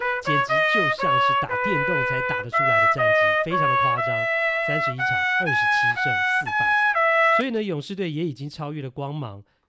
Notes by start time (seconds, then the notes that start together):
0.00 B4
0.25 C#5
0.48 D#5
0.98 C#5
1.49 B4
2.52 E5
2.97 D#5
3.50 C#5
3.96 E5
4.98 F#5
5.45 G#5
5.95 F#5
6.45 G#5
6.94 E5